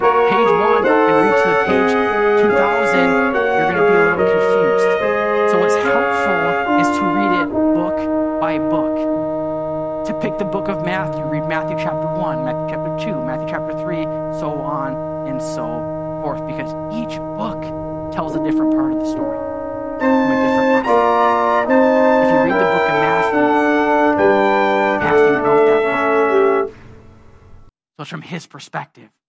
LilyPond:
<<
  \new Staff \with { instrumentName = "trumpet" } { \time 4/4 \tempo 4 = 72 cis''4 fis''2 f''4 | fis''8 f''8 dis''2 f''4~ | f''4 g''2.~ | g''1~ |
g''1~ | g''1 | a''4 ais''4 a''4 g''4 | fis''4 g''4 fis''8 e''4. | }
  \new Staff \with { instrumentName = "saxophone" } { \time 4/4 ais'4 c''8 cis''8 dis''4 cis''4~ | cis''2 c''4 cis''4 | ais'1~ | ais'1~ |
ais'1~ | ais'1 | c''4 d''4 c''4 ais'8 a'8~ | a'4 b'4 a'4. g'8 | }
  \new Staff \with { instrumentName = "trombone" } { \time 4/4 fis'8 gis'8 a'4 gis'2 | fis'8 gis'8 ais'4 gis'2 | f'4 dis'2.~ | dis'1~ |
dis'1~ | dis'1~ | dis'4 f'4 dis'4 e'4 | d'2. cis'4 | }
  \new Staff \with { instrumentName = "tuba" } { \time 4/4 ais4 dis'8 cis'8 c'8 gis8 cis'8 c'8 | ais8 gis8 fis4 gis4 cis'4 | d'4 dis'2 dis4~ | dis1~ |
dis1~ | dis2 dis'4 cis'4 | c'4 ais4 c'4 cis'4 | d'4 g4 a2 | }
>>